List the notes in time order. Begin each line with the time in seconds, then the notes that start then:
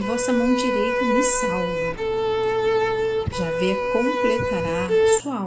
0.00 B4
1.97 A4
3.31 B4
4.88 A4